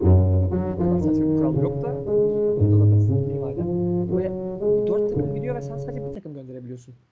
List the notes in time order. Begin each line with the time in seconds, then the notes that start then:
0.01 F#2
0.50 F#3
0.78 F3
1.00 D#3
1.54 C#3
2.05 G#3
2.59 G#2
3.08 C#3
3.56 F3
4.10 F#3
4.59 G#3
5.15 C#3